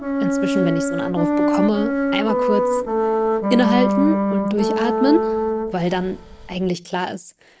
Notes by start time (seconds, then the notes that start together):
0.00 C#4
1.14 D4
1.71 C#4
2.25 B3
2.85 A3
3.41 G3
4.56 A3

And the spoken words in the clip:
inzwischen, wenn ich so einen Anruf bekomme, einmal kurz innehalten und durchatmen, weil dann eigentlich klar ist,